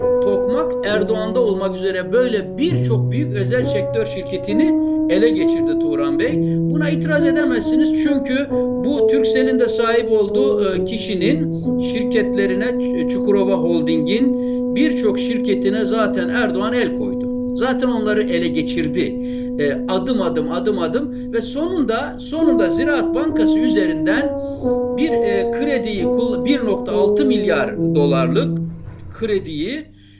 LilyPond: \new Staff \with { instrumentName = "tuba" } { \time 4/4 \tempo 4 = 67 b4 fis2 b,4 | cis'4 dis'4 e'4 e4 | e'8 dis'8 cis'8 b8 a4. gis8 | fis8 e8 b2.~ |
b1~ | b1~ | b4 e'4 dis'4 cis'8 b8 | ais4 b4 gis4 e4 | }